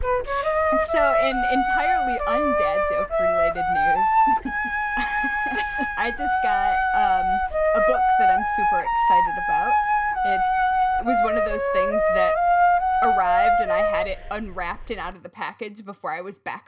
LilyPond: \new Staff \with { instrumentName = "flute" } { \time 4/4 \tempo 4 = 136 b'8 cis''8 dis''4 e''4 fis''4~ | fis''4 d''2 e''4 | fis''8 g''8 a''4 gis''2~ | gis''2 fis''2~ |
fis''4 dis''4 fis''4 gis''4 | ais''4 gis''2 fis''4~ | fis''4 f''8 dis''8 cis''4 dis''4 | f''4 fis''4 f''4 dis''4 | }